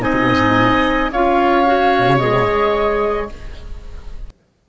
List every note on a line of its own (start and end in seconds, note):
0.00 1.10 C4
0.00 1.09 D#4
0.00 1.11 D#5
0.00 1.10 G#5
1.11 2.21 C#4
1.11 1.66 F4
1.11 3.30 C#5
1.11 2.17 F5
1.66 2.19 F#4
2.17 3.30 G#3
2.17 3.28 G#4
2.17 3.27 D#5